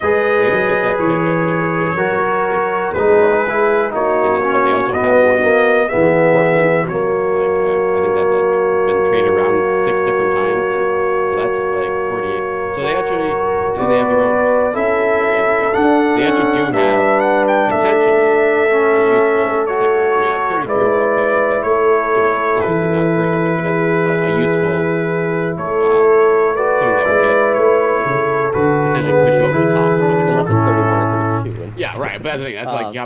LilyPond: <<
  \new Staff \with { instrumentName = "trumpet" } { \time 4/4 \tempo 4 = 61 dis''4 cis''2 b'4 | cis''4 dis''4 e''4 cis''4~ | cis''1~ | cis''2 d''4 e''4 |
fis''4 e''8 fis''16 g''16 e''2 | cis''4 d''4 cis''4 b'4~ | b'2 cis''4 d''4 | cis''4 b'2 a'4 | }
  \new Staff \with { instrumentName = "horn" } { \time 4/4 b'2 ais'4 gis'4 | fis'2 gis'4 fis'4~ | fis'1~ | fis'4 ais'4 b'4 a'4~ |
a'4 b'4 a'2~ | a'4 b'4 a'2 | gis'2 a'4 b'4~ | b'8 a'4 gis'16 fis'16 gis'4 e'4 | }
  \new Staff \with { instrumentName = "trombone" } { \time 4/4 gis'2 fis'4 dis'8 e'8 | dis'8 cis'8 b8 ais8 b4 ais4~ | ais1~ | ais4 fis'2 e'4 |
d'8 cis'8 d'2 cis'4 | fis'4 e'2.~ | e'2. fis'8 e'8~ | e'4 fis'8 b8 e'8 d'8 cis'4 | }
  \new Staff \with { instrumentName = "tuba" } { \time 4/4 gis8 fis8 e4 fis4 gis4 | ais4 b4 e4 fis4~ | fis1~ | fis2 b4 cis'4 |
d'4 g4 a2~ | a4 gis4 a4 e4~ | e2 a4. gis8 | a8 cis8 d4 e4 a,4 | }
>>